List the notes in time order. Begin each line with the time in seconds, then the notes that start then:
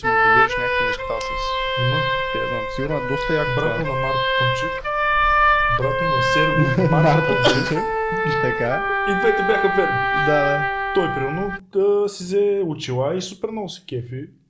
0.03 A4
0.48 B4
0.98 C5
2.89 B4
3.84 C5
4.83 D5
5.80 C5
6.78 B4
7.74 A4
8.69 G4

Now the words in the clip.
си моделираш някакви неща с... Има. Не знам, сигурно е доста яко Брат му това. на Марто Пунчев, брат му на Серго Пунчев. така, И двете бяха верни. да, да. Той, примерно, да си взе очила и супер много се кефи.